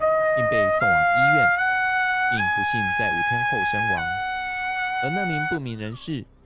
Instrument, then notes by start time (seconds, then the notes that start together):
trumpet
0.00 D#5
0.80 F5
1.57 F#5
2.37 G#5
3.97 F#5